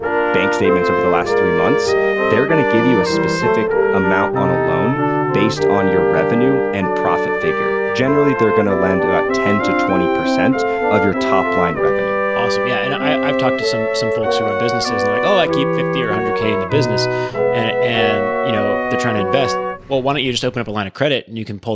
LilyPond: <<
  \new Staff \with { instrumentName = "trumpet" } { \time 4/4 \tempo 4 = 97 ais'4 c''4 d''4 dis''4 | d''4 c''4 ais'4 a'4~ | a'4 g'2 d''4~ | d''4 c''4 d''4 e''8 f''8 |
g''4 f''4 e''4 d''4~ | d''4 e''2 fis''4 | d''4 cis''2 b'4 | e''2 dis''4 cis''4 | }
  \new Staff \with { instrumentName = "horn" } { \time 4/4 f'2. g'8 a'8 | ais'4. a'4 g'4. | fis'4 d'2 a'4 | ais'4 a'4 g'4. f'8 |
g'8 e'8 a'4 g'8 a'8 b'4~ | b'4 c''4 cis''2 | b'2 ais'4 fis'4 | b'4 cis''4. b'4. | }
  \new Staff \with { instrumentName = "trombone" } { \time 4/4 d'4 c'4 ais4. c'8 | d'4 g8 a8 ais8 d'8 dis'4 | d'8 c'8 ais2 d'4 | g'4 e'8 f'8 e'8 d'8 c'4~ |
c'4. d'8 e'8 f'8 g'4~ | g'2 a'4 fis'4~ | fis'4 g'4 fis'8 e'8 dis'4 | b4 fis'2. | }
  \new Staff \with { instrumentName = "tuba" } { \time 4/4 ais4 a4 gis4 g4~ | g8 f8 e8 fis8 g4 c4 | d4 g2 fis4 | g4 a4 b4 c'8 d'8 |
e'8 c'8 a8 b8 c'4 g4~ | g4 c'4 a4 ais4 | b4 e4 fis4 b,4 | gis4 ais4 b4 fis4 | }
>>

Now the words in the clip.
bank statements over the last three months, they're going to give you a specific amount on a loan based on your revenue and profit figure. Generally, they're going to lend about 10 to 20% of your top line revenue. Awesome. Yeah. And I, have talked to some, some folks who run businesses and they're like, oh, I keep 50 or 100K in the business. And, and, you know, they're trying to invest. Well, why don't you just open up a line of credit and you can pull